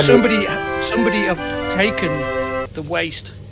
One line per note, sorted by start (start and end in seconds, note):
0.00 0.45 D4
0.00 0.46 A4
0.00 0.65 D5
0.00 0.45 F5
0.45 0.90 E4
0.45 0.90 G4
0.45 0.89 G5
0.65 1.32 C5
0.89 1.35 F4
0.89 1.13 F4
0.89 1.34 A5
1.14 1.35 E4
1.35 1.80 B3
1.35 1.80 D4
1.35 1.80 D5
1.35 1.58 G5
1.60 1.82 F5
1.80 2.66 C4
1.80 2.66 G4
1.80 2.66 C5
1.80 2.66 E5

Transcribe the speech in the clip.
to- somebody somebody have taken the waste